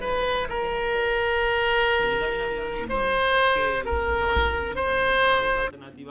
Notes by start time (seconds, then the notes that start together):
0.00 B4
0.49 A#4
2.89 C5
3.85 A#4
4.75 C5